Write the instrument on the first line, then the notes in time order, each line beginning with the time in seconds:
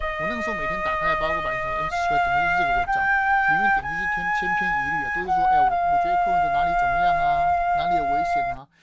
flute
0.00 D#5
1.90 F5
2.86 G5
3.81 G#5
5.25 F#5
5.69 F5